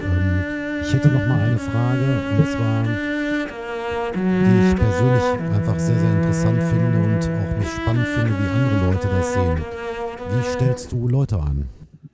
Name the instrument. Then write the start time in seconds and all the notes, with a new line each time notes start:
cello
0.00 D4
1.57 C#4
2.85 D4
3.49 A#3
4.14 F#3
4.77 B3
5.38 E3
7.63 E4
7.95 D4
8.28 C#4
8.93 B3
9.57 A#3
10.18 B3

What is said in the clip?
Ähm, ich hätte noch mal eine Frage und zwar die ich persönlich einfach sehr, sehr interessant finde und auch mich spannend finde, wie andere Leute das sehen. Wie stellst du Leute an?